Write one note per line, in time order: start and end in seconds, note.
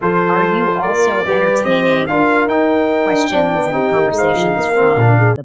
0.01 0.83 F3
0.01 1.25 F4
0.01 0.83 A4
0.01 0.82 C5
0.82 1.25 A#3
0.82 1.25 A#4
0.82 1.64 D5
1.25 1.63 G3
1.25 2.08 G4
1.25 1.66 B4
1.63 2.05 C4
1.63 2.07 C5
1.63 2.05 D#5
2.06 2.47 D4
2.06 2.49 F4
2.06 3.30 A#4
2.06 2.47 F5
2.47 3.08 D#4
2.47 3.30 D#4
2.47 4.14 G5
3.08 3.29 D4
3.30 3.54 C4
3.30 3.71 D4
3.30 3.71 D5
3.54 3.73 B3
3.71 3.94 C4
3.71 4.74 D#4
3.71 4.13 G4
3.94 4.11 A#3
4.11 4.31 G#3
4.11 5.36 F5
4.17 4.35 C5
4.34 4.55 F3
4.34 4.56 G#4
4.56 4.95 A#3
4.56 5.17 A#4
4.75 4.95 C4
4.95 5.36 A#2
4.95 5.36 D4
5.17 5.36 G#4